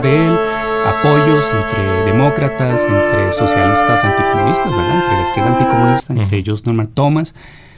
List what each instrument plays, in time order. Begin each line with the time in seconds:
0.00 bassoon A3, clarinet A4, oboe C#5, flute E5
2.67 bassoon D3, clarinet F4, oboe A4, flute D5
3.33 bassoon D4, clarinet A4, oboe D5, flute F5
4.02 bassoon E4, clarinet G4, flute G5
4.37 oboe C5
4.67 clarinet F4, bassoon F4, flute A5
5.33 bassoon C4, clarinet E4, flute G5
5.67 oboe A#4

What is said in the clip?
de él, apoyos entre demócratas, entre socialistas anticomunistas, ¿verdad? Entre la izquierda anticomunista, entre ellos Norman Thomas,